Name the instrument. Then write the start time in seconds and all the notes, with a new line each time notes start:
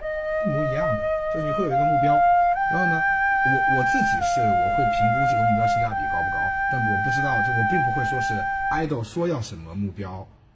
flute
0.00 D#5
1.69 F5
2.54 G5
4.20 F5
5.89 G5